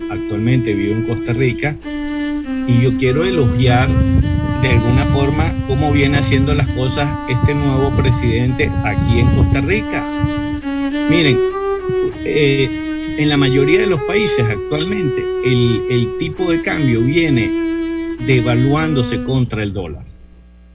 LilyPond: \new Staff \with { instrumentName = "viola" } { \time 4/4 \tempo 4 = 99 e'2. d'4 | c'4 b4 c'4 d'4~ | d'4 c'2 d'4~ | d'2 cis'2 |
d'4. cis'8 d'8 fis'8 g'8 fis'8 | dis'2 fis'4 gis'4 | fis'2. e'8 dis'8 | e'2 dis'4 b4 | }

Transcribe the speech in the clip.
actualmente vivo en Costa Rica, y yo quiero elogiar de alguna forma cómo viene haciendo las cosas este nuevo presidente aquí en Costa Rica. Miren, eh, en la mayoría de los países actualmente el, tipo de cambio viene devaluándose contra el dólar